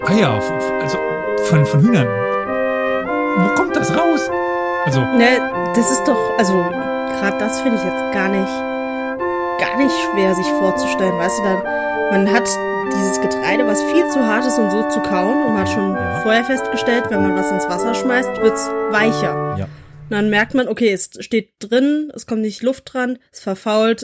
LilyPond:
<<
  \new Staff \with { instrumentName = "trumpet" } { \time 4/4 \tempo 4 = 98 c''2. d''4 | dis''4 f''4 g''4 a''4 | g''4 a''2 g''4~ | g''2. a''4~ |
a''2 ais''4 g''4 | ais''4 a''2.~ | a''2 g''2 | fis''4 e''2 d''4 | }
  \new Staff \with { instrumentName = "horn" } { \time 4/4 g'2 c''4 b'4 | c''4 b'4 c''2~ | c''1~ | c''1~ |
c''4 d''2.~ | d''4 dis''4 d''2~ | d''2. a'4~ | a'4 b'4 a'2 | }
  \new Staff \with { instrumentName = "trombone" } { \time 4/4 dis'2. g'4~ | g'4 f'4 g'4 f'4 | e'4 f'2 e'4~ | e'2. f'4~ |
f'2. d'4 | g'2. fis'4~ | fis'2. e'4 | d'4. cis'16 b16 cis'4 fis'4 | }
  \new Staff \with { instrumentName = "tuba" } { \time 4/4 c'4. ais8 gis4 g4 | c'4 d'4 e'4 f'4 | c'4 f8 g8 a8 f8 c'4~ | c'2. f'4 |
e'4 d'8 c'8 ais4. a8 | g4 c'4 d'2~ | d'2 b4 cis'4 | d'4 g4 a4 d4 | }
>>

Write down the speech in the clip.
Eier, also von, von Hühnern. Wo kommt das raus? Also. Ne, das ist doch, also, gerade das finde ich jetzt gar nicht, gar nicht schwer sich vorzustellen, weißt du, dann, man hat dieses Getreide, was viel zu hart ist, um so zu kauen, und man hat schon ja. vorher festgestellt, wenn man was ins Wasser schmeißt, wird's weicher. Ja. Und dann merkt man, okay, es steht drin, es kommt nicht Luft dran, es verfault,